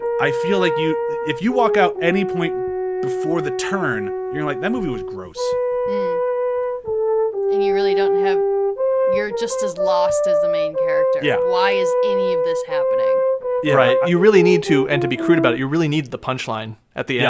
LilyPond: \new Staff \with { instrumentName = "horn" } { \time 4/4 \tempo 4 = 123 ais'2. gis'4 | fis'1~ | fis'2. b'4~ | b'2 a'4 g'4~ |
g'2 c''4 ais'8 c''8 | d''2 c''4 b'4~ | b'2 c''4. b'8 | c''4 gis'4 g'8 f'8 e'4 | }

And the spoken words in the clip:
I feel like you if you walk out any point before the turn, you're like that movie was gross. Hmm. and you really don't have you're just as lost as the main character Yeah. why is any of this happening Yeah, right. I- you really need to, and to be crude about it, you really need the punchline at the Yeah.